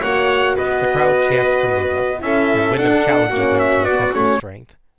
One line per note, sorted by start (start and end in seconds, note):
0.00 0.58 A#3
0.00 2.18 F#4
0.00 0.55 C#5
0.00 0.57 F#5
0.55 2.21 B3
0.55 2.20 B4
0.55 2.21 D#5
2.18 2.76 C#4
2.18 2.74 E4
2.18 3.29 A4
2.18 2.76 E5
2.77 3.32 D4
2.77 3.30 D4
2.77 3.58 F#5
3.29 3.82 A#3
3.29 3.87 C#4
3.29 4.39 F#4
3.58 3.84 E5
3.82 4.10 B3
3.82 4.13 B3
3.82 4.12 D5
4.13 4.40 A3
4.13 4.40 C#4
4.13 4.40 C#5